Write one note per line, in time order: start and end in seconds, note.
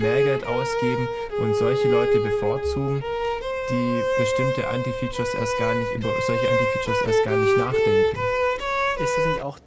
0.00 0.40 G#4
0.44 1.29 A#4
1.29 3.00 G#4
3.00 3.41 A#4
3.41 5.12 C5
5.12 5.98 B4
6.01 6.86 C5
6.86 7.06 B4
7.06 7.27 A4
7.27 7.70 G4
7.71 8.14 A4
8.15 8.58 B4
8.59 8.96 C#5
8.96 9.39 B4